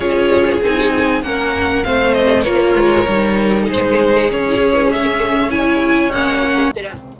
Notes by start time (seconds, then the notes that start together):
0.00 C#4 F4 G#4 C#5
0.62 C4 D#4 G#5
1.22 A#3 C#4 A#4 F#5
1.84 A3 C4 C5 F5
2.13 D#5
2.42 A#3 F4 A#4 C#5
2.74 G#3
3.08 G3 D#4
3.66 G#3 G#4 C5
4.28 C#4 C#5
4.91 E5
5.50 E4 C#5 G#5
6.11 A#3 C#4 F#5